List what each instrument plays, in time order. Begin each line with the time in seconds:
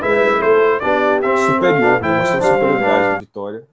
0.00 tuba G#3, trombone E4, horn B4, trumpet E5
0.39 tuba A3, horn A4, trumpet C5
0.79 tuba B3, trombone D4, horn G4, trumpet D5
1.21 tuba C4, trombone C4, trumpet E5
1.58 tuba A3, horn A4, trumpet F5
1.80 trombone D4, horn B4
2.01 tuba E3, trombone E4, horn C5, trumpet G5
2.19 tuba F3
2.39 tuba G3, trombone D4, trumpet F5
2.60 trombone C4
2.78 trombone D4, horn B4